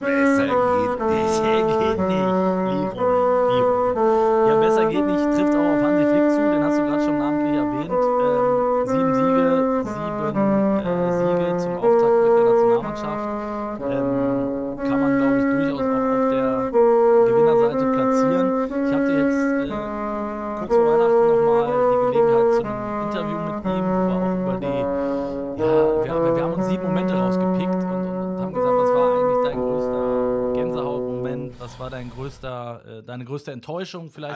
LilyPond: \new Staff \with { instrumentName = "bassoon" } { \time 4/4 \tempo 4 = 61 cis'8 b8 a4 fis4 b4 | a4 d'2. | b4 c'4 gis8 g8 f4 | ais4 gis4 cis4 cis'4 |
c'4 ais4 c'4 cis'4 | gis4 ais4 b8 ais8 gis4 | fis4 cis4 dis8 e8 fis4~ | fis4 b4 b,2 | }